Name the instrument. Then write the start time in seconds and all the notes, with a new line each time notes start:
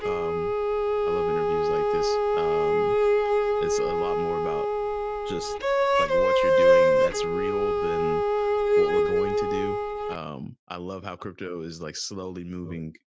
violin
0.00 G#4
5.61 C#5
6.08 C5
7.11 G#4